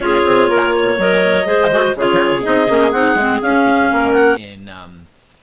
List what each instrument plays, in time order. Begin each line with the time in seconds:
0.00 bassoon C#4, clarinet F4 G#4 C#5
0.25 bassoon C4
0.49 bassoon A#3, clarinet A#4
0.74 clarinet C#5
0.98 bassoon F#3, clarinet A#4 D#5
1.45 bassoon G#3, clarinet G#4 C5
1.71 clarinet F#4
1.95 bassoon C#3, clarinet F4 G#4 C#5
2.42 bassoon C4, clarinet D#4 D#5
2.68 bassoon A#3, clarinet C#4
2.91 bassoon C4, clarinet D#4 F#5
3.14 bassoon G#3, clarinet C4
3.41 bassoon C#4, clarinet C#4 F5
3.92 bassoon A#3, clarinet A#4
4.13 clarinet F#5